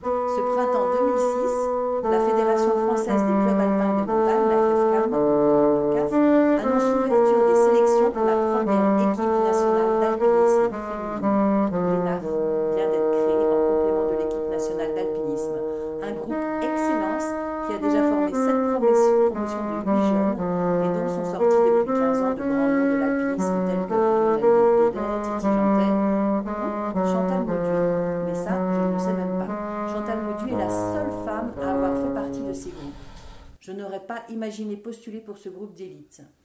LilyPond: \new Staff \with { instrumentName = "bassoon" } { \time 4/4 \tempo 4 = 59 b2 a4 g4 | a4 d4 d'8 c'8 ais4 | a8 g8 a4 ais8 gis8 g8 f8 | dis1 |
dis'4. d'8 c'8 ais8 gis8 g8 | f4 ais8 c'8 cis'4 fis8 a8 | ais8 gis8 g4 gis8 fis8 f4 | fis4 gis4 gis,4 cis4 | }